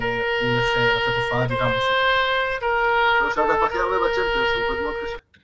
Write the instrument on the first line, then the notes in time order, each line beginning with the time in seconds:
oboe
0.00 A#4
1.49 C5
2.61 A#4
3.36 A4
3.70 A#4